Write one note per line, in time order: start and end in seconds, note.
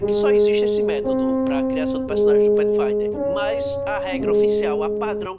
0.00 1.03 G#3
1.03 2.08 C4
2.08 3.13 G#3
3.13 4.19 C#4
4.20 5.25 G#3